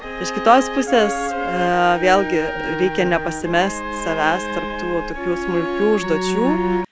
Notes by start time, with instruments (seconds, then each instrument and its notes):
0.00 cello C4, viola G#4, oboe D#5, flute G#5
0.85 cello C#4, oboe C#5, flute F5
1.30 oboe C5
1.70 cello D#4, viola D#4, oboe A#4, flute G5
2.55 cello D#3
3.42 cello G#3, oboe C5, flute G#5
5.14 cello C#4, viola F4, oboe C#5
6.00 cello F#3, viola F#4, flute A#5
6.43 viola F4